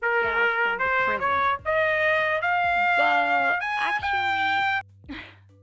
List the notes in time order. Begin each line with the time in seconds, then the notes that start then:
0.01 A#4
0.79 C5
1.19 C#5
1.65 D#5
2.41 F5
3.60 G#5
4.02 G5